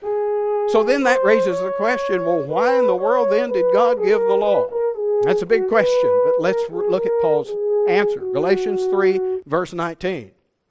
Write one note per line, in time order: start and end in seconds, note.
0.02 1.01 G#4
1.01 1.48 C5
1.48 2.47 C#5
2.49 2.97 B4
2.97 3.47 C#5
3.48 3.97 B4
3.97 4.09 G#4
4.09 4.44 A#4
4.44 4.68 B4
4.71 4.94 A#4
4.94 5.44 G#4
5.49 5.71 F#4
5.71 6.44 B4
6.44 6.69 A#4
6.71 6.94 G#4
6.94 7.44 A#4
7.44 8.18 G#4
8.18 9.42 F#4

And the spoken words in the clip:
So then that raises the question well, why in the world then did God give the law? That's a big question, but let's look at Paul's answer. Galatians 3, verse 19.